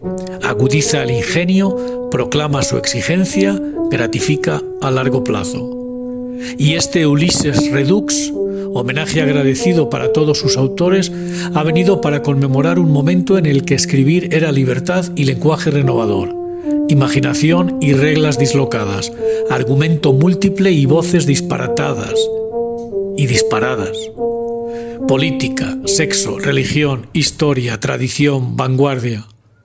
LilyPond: \new Staff \with { instrumentName = "tuba" } { \time 4/4 \tempo 4 = 72 fis8 gis8 ais8 fis8 b4 cis'4 | d'8 e'8 fis'4 b2 | cis'4 d'4 g4 c'8 ais8 | a8 g8 f4 ais4 c'4 |
f2. f'4 | d'4 c'4 ais4 a4 | g4 f4 ais8 a8 ais8 g8 | a4 ais4 c'4 g4 | }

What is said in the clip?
Agudiza el ingenio, proclama su exigencia, gratifica a largo plazo. Y este Ulises Redux, homenaje agradecido para todos sus autores, ha venido para conmemorar un momento en el que escribir era libertad y lenguaje renovador, imaginación y reglas dislocadas, argumento múltiple y voces disparatadas y disparadas. Política, sexo, religión, historia, tradición, vanguardia.